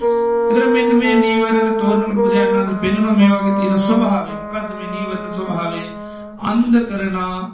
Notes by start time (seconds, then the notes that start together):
0.00 A#3
1.02 A3
2.15 A#3
2.64 G#3
3.18 G3
4.26 G#3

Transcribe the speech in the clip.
එතර මෙන්න මේ නීවරණ තෝරනු බුදුරන් පෙනුන මේවාගේ තියෙන ස්වභාව මොකක්ද මේ නීවරණ ස්වභාවේ අන්ද කරනා